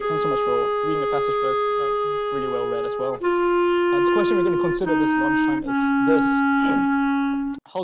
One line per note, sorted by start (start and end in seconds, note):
0.00 3.19 G#4
3.20 4.80 F4
4.81 5.61 D#4
5.62 7.59 C#4